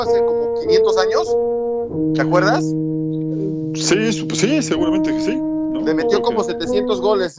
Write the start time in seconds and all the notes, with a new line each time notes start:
0.04 A#3
0.65 A3
1.26 A#3
1.89 D#3
4.76 D#4
5.99 A#3
6.65 B3